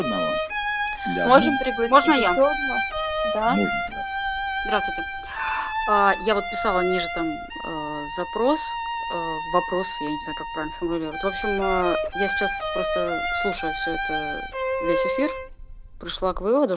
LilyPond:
\new Staff \with { instrumentName = "violin" } { \time 4/4 \tempo 4 = 124 dis''4 gis''4 g''2 | f''4 g''4 dis''4 f''4 | g''2. a''4~ | a''4 f''2~ f''8 ais''8~ |
ais''1~ | ais''2. g''4 | f''8 dis''8 g''4 dis''4 f''4 | g''2 c''2 | }